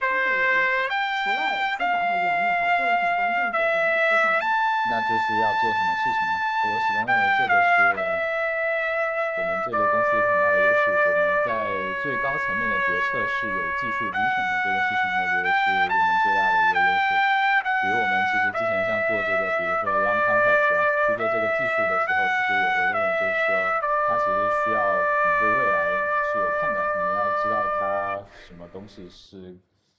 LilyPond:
\new Staff \with { instrumentName = "trumpet" } { \time 4/4 \tempo 4 = 68 c''4 g''4 f''2 | e''4 a''2. | g''8 f''8 e''2 d''4~ | d''4 cis''2. |
fis''4. g''8 a''4 g''4 | fis''4 e''4. d''4. | e''4 fis''4 e''4 d''4~ | d''1 | }